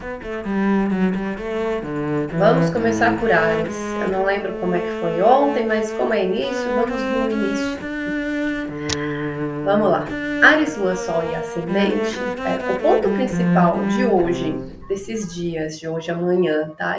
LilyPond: \new Staff \with { instrumentName = "cello" } { \time 4/4 \tempo 4 = 131 b8 a8 g4 fis8 g8 a4 | d4 e4 a,4 a4 | gis4 a2.~ | a2 b4 c'4 |
cis'4 d'2 d4~ | d2 d'4 ais4~ | ais4. g8 a8 b8 c'8 b8 | a8 g8 f4 g4 c4 | }